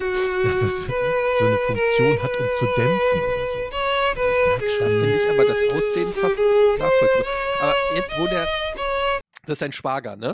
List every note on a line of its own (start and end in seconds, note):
0.00 0.87 F#4
0.88 1.74 B4
1.74 2.17 A#4
2.17 3.70 B4
3.71 4.15 C#5
4.15 4.59 B4
4.59 6.13 G#4
6.15 6.36 G4
6.36 6.79 G#4
6.79 7.23 C5
7.23 8.09 C#5
8.09 8.74 D#5
8.77 9.20 C#5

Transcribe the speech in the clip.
dass das so eine Funktion hat, um zu dämpfen oder so. Also ich merke schon. Da finde ich aber das Ausdehnen fast nachvollziehbar. Aber jetzt, wo der, das ist ein Schwager, ne?